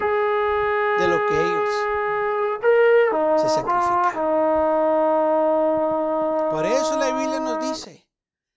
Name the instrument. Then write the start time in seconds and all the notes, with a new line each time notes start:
trombone
0.00 G#4
2.62 A#4
3.11 D#4
3.66 F4
4.14 D#4